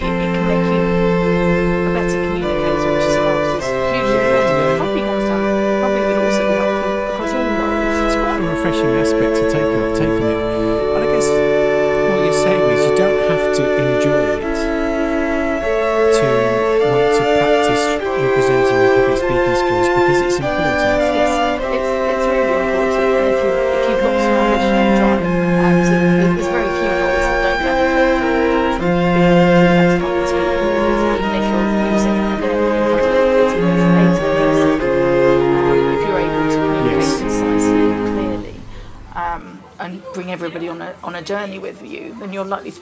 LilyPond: <<
  \new Staff \with { instrumentName = "violin" } { \time 4/4 \tempo 4 = 50 c''2 d''4 e''4 | d''2 e''4 cis''4~ | cis''8 d''2.~ d''8 | e''2 f''4 g''4 |
a''4 g''8 f''8 e''2 | f''4 gis''4 g''2 | f''4 cis''4 dis''4 c''4 | cis''4 c''8 ais'4. gis'4 | }
  \new Staff \with { instrumentName = "violin" } { \time 4/4 a'2 b'4 c''4 | b'2. a'4~ | a'1~ | a'4 cis''4 d''4 c''4~ |
c''4 d''4 c''2~ | c''2 cis''4 c''8 ais'8 | c''4 ais'2 gis'4~ | gis'8 g'8 gis'4. g'8 dis'4 | }
  \new Staff \with { instrumentName = "viola" } { \time 4/4 c'4 f'2 g'4~ | g'2 e'2~ | e'4 fis'2. | e'4 a'2 g'4 |
f'4 d'4 g'2 | c'4 f'2 e'4 | f'2 dis'2 | cis'8 dis'8 f'4 dis'8. cis'16 c'4 | }
  \new Staff \with { instrumentName = "cello" } { \time 4/4 f2 d4 c4 | g2 gis4 a4 | a,4 d2 d'4 | cis'4 a4 d'4 e'4 |
f'4 b4 c'4. ais8 | gis8 g8 f4 ais4 c'4 | f4 ais8 gis8 g4 gis8 c'8 | f8 dis8 cis4 dis4 gis,4 | }
>>